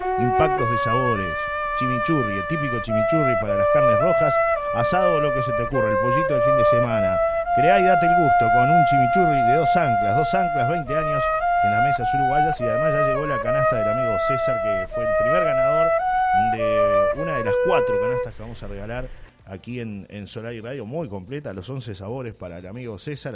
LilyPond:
\new Staff \with { instrumentName = "flute" } { \time 4/4 \tempo 4 = 105 fis'4 cis''4 d''2~ | d''4 e''4 d''4 e''4 | d''2 c''4 d''4 | e''4 f''2.~ |
f''2. dis''4 | f''4 fis''4 dis''4 cis''8 dis''8 | e''2 dis''4 e''4 | fis''4 d''4 cis''8 b'4. | }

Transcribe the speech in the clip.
impactos de sabores. Chimichurri, el típico chimichurri para las carnes rojas, asado o lo que se te ocurra, el pollito del fin de semana. Crea y date el gusto con un chimichurri de dos anclas, dos anclas, 20 años en las mesas uruguayas y además ya llegó la canasta del amigo César, que fue el primer ganador de una de las cuatro canastas que vamos a regalar aquí en, en Solar y Radio, muy completa, los 11 sabores para el amigo César,